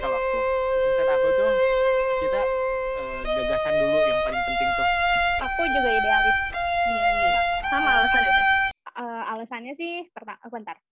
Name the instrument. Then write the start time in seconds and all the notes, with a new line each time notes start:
violin
0.00 C5
3.24 D#5
4.32 F5
5.43 G5
6.53 F5
7.62 G5